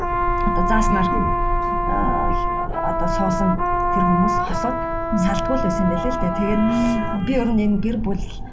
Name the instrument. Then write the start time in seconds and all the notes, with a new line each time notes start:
trombone
0.00 F4
2.73 E4
3.58 F4
4.50 E4